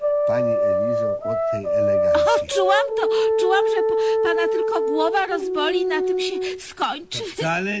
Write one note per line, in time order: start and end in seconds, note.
0.00 1.21 D5
1.21 1.63 E5
1.63 2.46 D5
2.48 2.88 C#5
2.88 5.26 A4
5.29 5.38 G4
5.38 6.63 F#4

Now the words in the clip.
Pani Elizo od tej O, elegancji. czułam to, czułam, że pa, pana tylko głowa rozboli na tym się skończy. To wcale